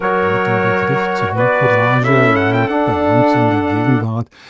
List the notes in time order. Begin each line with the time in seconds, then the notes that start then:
0.00 F#3 F#4 A#4 C#5
1.34 B3 B4 D5
2.01 C#4 E4 A4 E5
2.36 F#5
2.53 G5
2.68 D4 F#5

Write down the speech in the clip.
Mit dem Begriff Zivilcourage wird bei uns in der Gegenwart